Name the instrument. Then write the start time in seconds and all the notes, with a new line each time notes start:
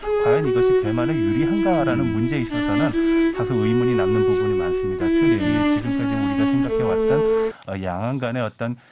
viola
0.02 G#4
0.44 F#4
0.83 E4
2.50 D4
2.93 E4
3.33 F#4
5.00 E4
5.39 D4
5.84 C#4
6.68 A3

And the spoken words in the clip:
과연 이것이 대만에 유리한가라는 음. 문제에 있어서는 다소 의문이 남는 부분이 많습니다. 특히 네. 지금까지 우리가 생각해 왔던 어, 양안 간의 어떤